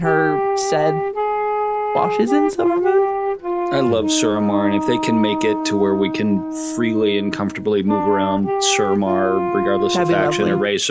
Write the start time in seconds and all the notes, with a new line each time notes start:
0.02 G4
1.12 G#4
2.24 G4
2.54 F4
2.80 G4
3.39 F4
3.94 D#4
7.84 D4
8.42 G4
9.01 F4